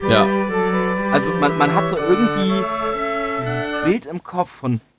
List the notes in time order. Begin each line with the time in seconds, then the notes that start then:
0.00 G3 G4 B4 D5
0.47 F#3 A4
0.71 B4
0.97 G3 G4
1.24 F3
1.46 E3 E5
1.69 C#5
1.96 D3 A4 D5 F#5
2.46 A3 C#5 E5
2.93 C#4 E5
3.44 D4 F#5
3.70 D5